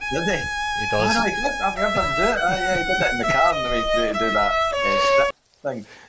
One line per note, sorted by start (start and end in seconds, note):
0.00 1.76 G#5
1.76 2.35 E5
2.36 3.23 F#5
3.23 3.51 E5
3.51 4.10 D#5
4.13 4.72 E5
4.72 5.30 C#5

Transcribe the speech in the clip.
Did he? He does. Oh no, he does. I've heard him do it. Aye, yeah, he did it in the car on the way through to do that uh, strip thing.